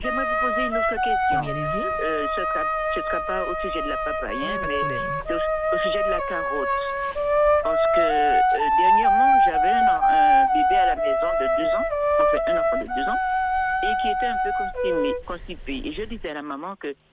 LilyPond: \new Staff \with { instrumentName = "flute" } { \time 4/4 \tempo 4 = 126 dis''4. e''8 fis''4 dis''4~ | dis''1~ | dis''4 cis''2 dis''4~ | dis''4 cis''2 d''4 |
e''4 fis''4 a''4 g''4 | fis''4 g''4 fis''4 e''4~ | e''4 d''4 e''4 fis''4~ | fis''2. b'4 | }